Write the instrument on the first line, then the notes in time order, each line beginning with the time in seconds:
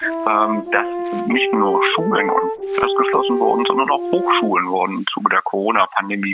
horn
0.01 E4
0.65 F4
1.29 G4
1.92 A4
2.58 G4
3.88 F4